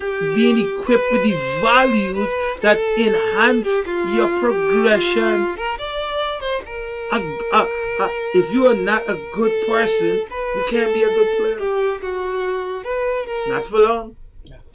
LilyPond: \new Staff \with { instrumentName = "violin" } { \time 4/4 \tempo 4 = 140 g'2 b'4 c''4~ | c''4 b'4 a'2~ | a'8 g'8 f'4. g'4 f'8~ | f'4 ais'8 d''4. c''8 ais'8~ |
ais'1~ | ais'2 a'2 | b'4 a'2 g'4 | fis'2 b'4 ais'4 | }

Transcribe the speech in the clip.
being equipped with the values that enhance your progression. A, a, a, if you are not a good person, you can't be a good player. Not for long.